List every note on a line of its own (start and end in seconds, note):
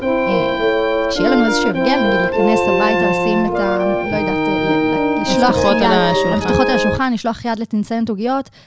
0.00 0.29 C4
0.00 1.15 E4
0.00 0.59 C5
0.00 1.15 G5
0.29 0.58 A#3
0.58 1.14 A3
0.58 1.17 C#5
1.14 1.72 D4
1.14 1.43 F4
1.14 1.46 A4
1.14 1.73 F5
1.43 1.75 F4
1.43 1.72 A#4
1.72 2.01 C4
1.72 2.32 E4
1.72 3.49 C5
1.72 2.31 G5
2.03 2.32 A#3
2.31 2.62 A3
2.31 4.07 F4
2.31 3.48 A5
2.65 2.94 G3
2.94 3.48 F3
3.48 4.06 A#3
3.48 4.04 D5
3.48 3.78 F5
3.78 5.53 G5
4.04 6.98 D#4
4.04 5.21 A#4
4.10 4.65 D#3
4.65 4.94 D#4
4.94 5.23 D4
5.25 5.53 C4
5.25 5.81 C5
5.53 5.82 A#3
5.53 5.83 G#5
5.81 6.11 G#3
5.81 6.40 C#5
5.81 6.40 A#5
6.11 6.40 G3
6.40 6.99 G#3
6.40 6.99 C5
6.40 6.98 G#5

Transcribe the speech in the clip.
אה, כשיהיה לנו איזשהו הרגל, נגיד להיכנס הביתה, לשים את ה... לא יודעת, ל- לשלוח מפתחות יד... על השולחן. המפתחות על השולחן, לשלוח יד לצנצנת עוגיות,